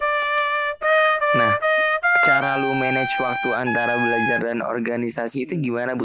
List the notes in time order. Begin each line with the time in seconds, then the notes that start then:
0.00 D5
0.81 D#5
1.20 D5
1.61 D#5
2.02 F5
2.41 G5
3.64 G#5